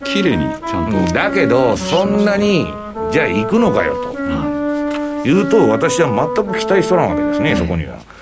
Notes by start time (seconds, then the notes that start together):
0.00 C#4
0.29 D#4
0.61 E4
0.91 D#4
1.17 C#4
1.78 F#3
2.39 G#3
2.93 A3
3.54 B3
4.12 C#4
4.39 D4
5.30 C#4
5.84 B3
6.46 A3
7.07 D4